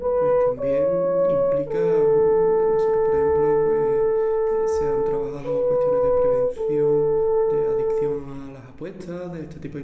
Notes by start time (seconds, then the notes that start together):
0.00 B4
0.57 C#5
1.66 A4
5.44 B4
6.56 A4